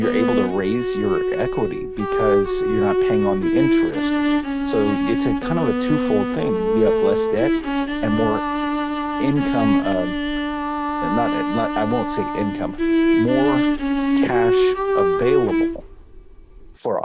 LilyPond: \new Staff \with { instrumentName = "viola" } { \time 4/4 \tempo 4 = 122 b4 fis'2. | g'4 fis'2 e'4 | d'4 cis'2 b4~ | b4 a2 e'8 cis'8 |
d'2. cis'4 | d'1~ | d'2 e'4 d'4 | cis'4 fis'4 g'4 fis'8 e'8 | }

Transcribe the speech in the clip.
you're able to raise your equity because you're not paying on the interest. So it's a kind of a twofold thing. You have less debt and more income. Uh, not, not I won't say income, more cash available for